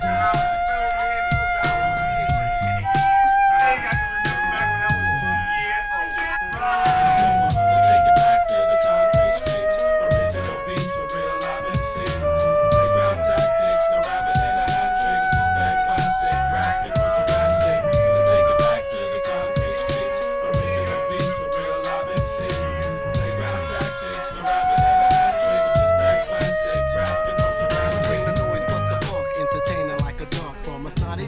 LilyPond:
\new Staff \with { instrumentName = "flute" } { \time 4/4 \tempo 4 = 64 f''2. g''4 | gis''2. fis''4 | f''4 e''4 dis''4 cis''4~ | cis''4 d''4 e''4 fis''4~ |
fis''2 e''4 d''4 | cis''1~ | cis''2 fis''4 e''4 | dis''2. cis''4 | }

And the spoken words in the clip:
come out and spelled me in Mozart. Hey, I can remember back when I was one year old. So, uh, let's take it back to the concrete streets Original beats for real live MCs. Playground tactics, no rapping in the hat tricks. Just that classic graphic from Jurassic. Let's take it back to the concrete streets. Original beats for real live MCs. Playground tactics, no rapping in the hat tricks. That classic graphic from Jurassic. Bring the noise, bust the funk, entertaining like a dunk from a snotty